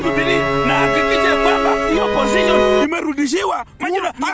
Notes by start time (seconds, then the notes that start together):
0.00 C#3 G#4 C#5 E5
0.95 C#4
1.91 G#3 B4 D#5
2.37 F#4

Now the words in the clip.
Jubilee na hakikishe kwamba hiyo position imerudishiwa.